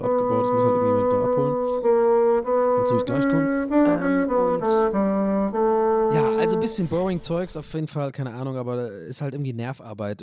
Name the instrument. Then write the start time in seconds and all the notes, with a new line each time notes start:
bassoon
0.00 B3
1.82 A#3
2.43 B3
3.06 C#4
3.70 D4
3.98 C#4
4.27 B3
4.60 A3
4.91 G3
5.52 A3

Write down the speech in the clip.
abgebaut, das muss halt irgendjemand noch abholen. Wozu ich gleich komme. Ähm, und ja, also bisschen boring Zeugs auf jeden Fall, keine Ahnung, aber ist halt irgendwie Nervarbeit